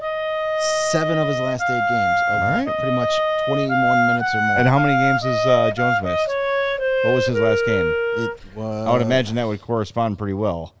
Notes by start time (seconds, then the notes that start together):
0.00 D#5
1.58 F5
2.65 D#5
3.68 F5
4.19 F#5
4.75 F5
5.21 D#5
5.76 F5
6.02 D#5
6.27 C#5
6.78 C5
7.32 A#4